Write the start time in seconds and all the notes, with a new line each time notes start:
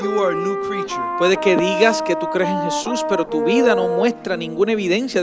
0.00 G4
0.89 F4
1.34 D#4
2.40 D4
2.88 D#4
3.27 A#3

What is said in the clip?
you are a new creature. Puede que digas que tú crees en Jesús, pero tu vida no muestra ninguna evidencia